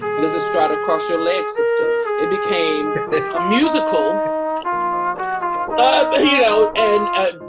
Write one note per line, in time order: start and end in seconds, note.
0.01 1.55 G#4
1.55 2.05 A#4
2.05 3.08 G#4
3.11 3.35 G4
3.35 3.61 F4
3.61 4.64 D#4
4.64 5.16 F4
5.18 5.41 F#4
5.41 5.67 F4
5.70 6.20 D#4
6.20 6.46 C#4
6.47 6.73 D#4
6.76 7.24 F4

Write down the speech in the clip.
Lysistrata Cross Your Legs, Sister. It became a musical. Uh, you know, and uh,